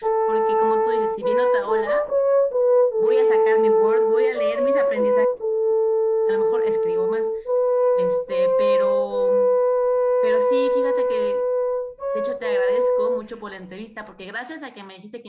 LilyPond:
\new Staff \with { instrumentName = "horn" } { \time 4/4 \tempo 4 = 145 a'2. b'4 | a'8 d''8 cis''4 b'4 a'4~ | a'2~ a'8 d''8 cis''4 | b'4 a'2.~ |
a'2 b'2 | c''2 b'2~ | b'1~ | b'4 cis''4 b'2 | }